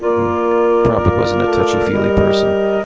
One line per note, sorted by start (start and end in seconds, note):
0.00 0.95 A#3
0.00 1.44 A#3
0.00 0.94 F4
0.00 1.92 D5
0.94 1.90 F4
0.94 2.84 A#4
1.44 1.90 A3
1.90 2.84 G3
1.90 2.84 G4
1.90 2.84 D#5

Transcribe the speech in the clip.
Hmm? Prabhupada wasn't a touchy feely person.